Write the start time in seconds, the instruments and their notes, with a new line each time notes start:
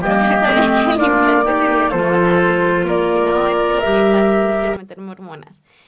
0.00 double bass G3, clarinet A#3, oboe G4, flute D#5
0.48 double bass A3, clarinet C4
0.97 double bass A#3, clarinet D4, oboe F4, flute D5
1.43 clarinet D#4, oboe G4
1.90 double bass F3, clarinet F4, oboe A4, flute C5
2.84 double bass A#3, oboe A#4, flute D5
3.80 double bass G3, clarinet G4, flute E5